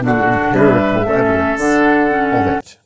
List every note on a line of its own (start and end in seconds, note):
0.00 0.52 D3
0.00 1.03 D4
0.00 0.54 F#4
0.00 0.54 F#5
0.52 1.03 G3
0.52 1.06 B4
0.52 1.58 E5
1.03 1.55 A3
1.03 1.59 C#4
1.03 2.61 A4
1.57 2.60 D3
1.57 2.09 D4
1.57 2.61 F#5
2.09 2.61 C#4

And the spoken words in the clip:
me empirical evidence of it.